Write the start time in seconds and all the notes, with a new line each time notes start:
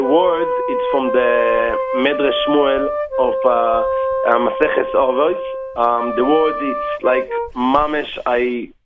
0.00 B4
1.01 C5
2.08 D5
3.08 C5
5.94 D5
7.01 C5
7.25 A#4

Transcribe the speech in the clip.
words, it's from the Medrash Shmuel of uh, uh, Maseches Ovos. Um, the words, it's like Mamesh, I